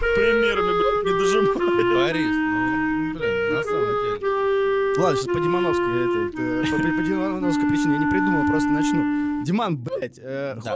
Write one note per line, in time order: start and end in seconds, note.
0.01 0.54 A#4
0.54 1.03 G#4
1.03 1.56 G4
1.57 2.09 F4
2.09 3.14 D#4
3.18 3.64 A#4
3.64 4.17 G#4
4.21 5.25 G4
5.25 6.30 F4
6.33 7.37 D#4
7.37 9.47 D4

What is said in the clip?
примерами, блядь, не дожимает. Борис, ну, ну, блин, на самом деле. Ладно, сейчас по Димановской, это, это по, по- по Димановской причине я не придумал, просто начну. Диман, блядь, э, Да.